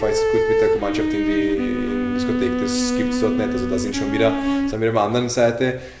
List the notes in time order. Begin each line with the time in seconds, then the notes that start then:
0.00 A4
0.80 D#4
1.57 B3
3.92 C#4